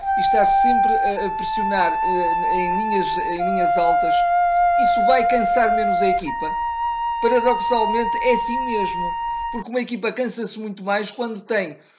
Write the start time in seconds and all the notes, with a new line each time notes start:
0.00 G5
1.15 A5
3.38 F5
6.25 A#5